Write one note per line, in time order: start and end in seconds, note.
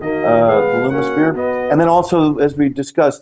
0.00 0.44 D#3
0.00 0.46 A#3
0.00 0.44 F#4
0.00 0.44 D#5
0.45 0.89 G#3
0.45 0.90 B3
0.45 0.91 G#4
0.45 0.89 F5
0.89 1.33 A#3
0.89 1.34 C#4
0.89 1.79 F#4
0.89 1.33 F#5
1.33 1.77 B3
1.33 1.78 B3
1.33 1.80 D#5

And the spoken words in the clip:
uh, the Lumisphere. And then also, as we discussed,